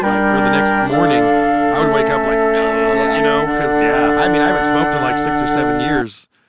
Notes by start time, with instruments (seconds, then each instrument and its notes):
0.00 bassoon G3, viola D4, trumpet A#4, flute G5
0.90 bassoon D3, trumpet A4, flute F5
1.75 bassoon A3, viola C#4, flute E5
3.44 bassoon D3, viola D4, flute F#5